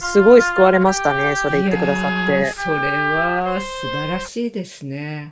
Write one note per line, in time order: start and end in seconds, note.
0.00 0.86 F4
0.86 1.70 G4
1.70 2.56 G#4
2.56 3.42 G4
3.45 4.29 C5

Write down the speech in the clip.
すごい救われましたね。それ言ってくださっいやーて。それは素晴らしいですね。